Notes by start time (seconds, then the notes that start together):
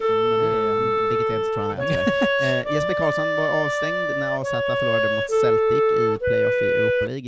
0.00 A4
1.76 C#5
2.64 D5
4.42 C#5
5.29 A4
6.20 B4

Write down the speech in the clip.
Mm, men det är han Ehm, inte. Vilket jag inte tror han är tyvärr. eh, Jesper Karlsson var avstängd när AZ förlorade mot Celtic i playoff i Europa League